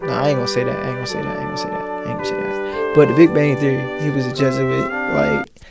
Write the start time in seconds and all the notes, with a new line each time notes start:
0.00 G3 G4 B4 D5
1.08 F#3 D4 A4
2.17 G3 G4 B4
2.72 A3 C5
3.25 B3 D5
4.36 C4 E5
4.90 D4 F5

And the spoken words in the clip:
No, I ain't gonna say that. I ain't gonna say that. I ain't gonna say that. I ain't gonna say that. But the Big Bang Theory, he was a Jesuit. Like